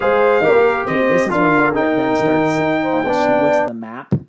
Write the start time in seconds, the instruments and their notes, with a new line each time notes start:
0.00 tuba G#3, trombone G#4, horn C5, trumpet F5
0.43 tuba A#3, trombone G4, horn A#4
0.85 tuba C4, horn C5, trumpet D#5
1.29 tuba D4, trombone F4, horn A#4, trumpet F5
1.74 tuba D#4, trombone D#4, trumpet G5
2.19 tuba D#3
2.58 tuba D#4
2.82 horn C5
3.04 tuba B3, trombone D4, horn D5